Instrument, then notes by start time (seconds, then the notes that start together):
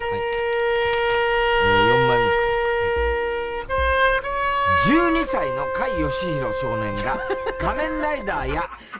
oboe
0.00 A#4
3.68 C5
4.22 C#5
5.26 C5